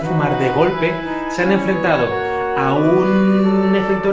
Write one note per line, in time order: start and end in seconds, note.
0.00 0.70 D#4
0.00 0.70 F#4
0.00 1.36 B4
0.00 0.71 F#5
0.70 1.04 E4
0.70 2.07 E4
0.70 2.08 G#5
1.04 1.38 D#4
1.38 1.70 C#4
1.38 2.73 C#5
1.70 2.04 B3
2.07 2.76 A#3
2.07 4.11 F#4
2.07 2.74 F#5
2.73 3.42 B3
2.73 3.41 B4
2.73 4.10 D5
3.42 4.11 F#3
3.42 4.11 A4